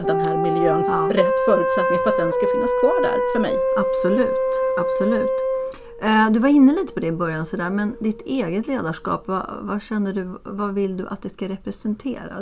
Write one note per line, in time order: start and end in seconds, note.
0.02 1.15 G4
1.15 2.31 C5
2.31 3.46 B4
3.46 5.76 C5
5.76 9.80 A#4